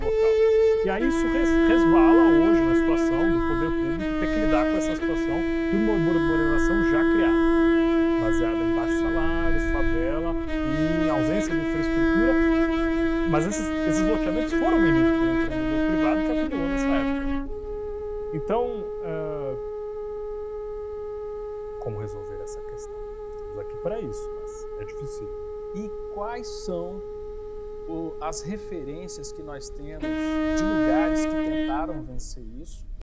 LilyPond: \new Staff \with { instrumentName = "viola" } { \time 4/4 \tempo 4 = 60 a'4 e'2. | dis'4 e'2.~ | e'2~ e'8 dis'4 e'8~ | e'4. dis'4 e'4 dis'8~ |
dis'8 cis'4 gis'2~ gis'8~ | gis'1~ | gis'1~ | gis'2 dis'2 | }